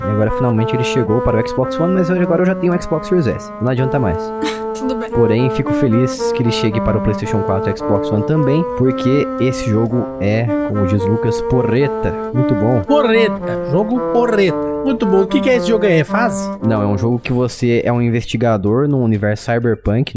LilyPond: \new Staff \with { instrumentName = "bassoon" } { \time 4/4 \tempo 4 = 112 c'8 b8 a4 b4 c'4 | fis4 gis2 a4~ | a4. ais8 a8 d'8 c'8 ais8 | a8 g4 a4 d4 b8~ |
b8 c'2 c4 d'8 | c'8 ais4. a4 d'4 | a8 g8 f4 e4 d4 | a8 g8 f4 g4 c4 | }